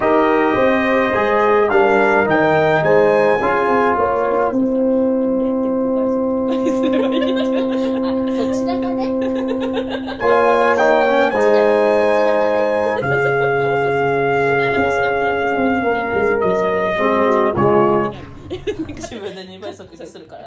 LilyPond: <<
  \new Staff \with { instrumentName = "trumpet" } { \time 4/4 \tempo 4 = 106 dis''2. f''4 | g''4 gis''2 g''4~ | g''1~ | g''1~ |
g''2 gis''4 g''4 | gis''2. f''4~ | f''1~ | f''4 dis''2 cis''4 | }
  \new Staff \with { instrumentName = "horn" } { \time 4/4 ais'4 c''2 ais'4~ | ais'4 c''4 gis'4 cis''4 | c''1~ | c''1~ |
c''2 cis''2 | c''2. gis'4~ | gis'1 | ais'2 gis'8 fis'8 f'4 | }
  \new Staff \with { instrumentName = "trombone" } { \time 4/4 g'2 gis'4 d'4 | dis'2 f'2 | e'1~ | e'1~ |
e'2 f'4 dis'8 cis'8 | dis'2. cis'4~ | cis'1~ | cis'2 c'4 gis4 | }
  \new Staff \with { instrumentName = "tuba" } { \time 4/4 dis'4 c'4 gis4 g4 | dis4 gis4 cis'8 c'8 ais4 | c'1~ | c'1~ |
c'2 ais2 | gis2. cis4~ | cis2 cis'4. c'8 | ais8 gis8 fis4 gis4 cis4 | }
>>